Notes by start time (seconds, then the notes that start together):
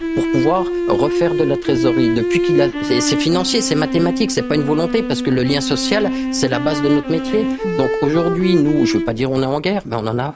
0.00 E4
0.55 F4
1.65 E4
2.17 F4
2.72 D4
3.27 C4
4.36 B3
5.43 C4
6.50 D4
7.03 C4
7.58 A4
8.12 G4
8.41 F4
8.64 E4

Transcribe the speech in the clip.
pour pouvoir refaire de la trésorerie. Depuis qu'il a, c'est financier, c'est mathématique, c'est pas une volonté parce que le lien social, c'est la base de notre métier. Mm. Donc aujourd'hui, nous, je veux pas dire on est en guerre, mais on en a